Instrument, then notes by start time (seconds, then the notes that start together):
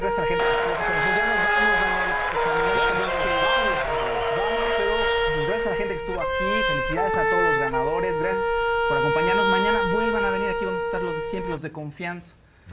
oboe
0.00 A#4
0.78 G#4
2.34 A#4
3.07 C5
3.87 A#4
6.19 C5
6.95 A4
7.72 A#4